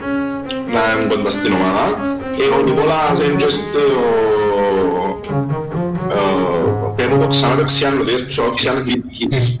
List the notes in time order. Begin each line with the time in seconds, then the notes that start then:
0.00 C#4
0.45 C4
0.67 A#3
0.87 C4
1.33 D4
1.74 D#4
1.97 C#4
2.21 C4
2.46 A#3
2.66 D#3
3.07 F3
3.32 F#3
3.54 G#3
5.29 C#3
5.50 D#3
5.74 F3
5.98 F#3
6.17 G#3
6.63 G#2
7.08 C#3